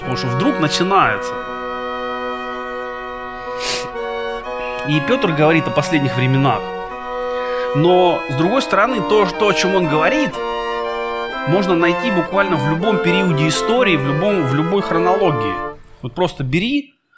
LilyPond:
<<
  \new Staff \with { instrumentName = "oboe" } { \time 4/4 \tempo 4 = 122 cis''2 dis''2~ | dis''1 | fis''4 gis''2 ais''4~ | ais''2 dis''2 |
gis''2 ais''4 g''4 | a''4 ais''4 g''2 | a''4 g''4 f''4 e''4 | d''4 e''4 cis''4 d''4 | }
  \new Staff \with { instrumentName = "violin" } { \time 4/4 ais'2 b'2~ | b'1 | cis''4 dis''4 cis''2~ | cis''4 ais'4 b'2~ |
b'2 ais'2 | c''4 d''2 c''4~ | c''4. b'8 a'4 g'8 a'8 | b'2 a'2 | }
  \new Staff \with { instrumentName = "trombone" } { \time 4/4 fis'1~ | fis'1~ | fis'2 f'4 fis'4~ | fis'1 |
e'2 f'4 dis'4~ | dis'4 f'2 e'4 | f'8 e'8 d'4 c'8 d'8 e'8 f'8 | g'4 gis'4 e'4 f'4 | }
  \new Staff \with { instrumentName = "bassoon" } { \time 4/4 fis2 b4 b,4~ | b,2. b4 | ais4 b4 cis'4 fis4~ | fis2 b2 |
e'4 dis'4 d'4 dis'4 | c'4 ais2 c'4 | f4 g4 a8 b8 c'4 | g8 f8 e4 a4 d4 | }
>>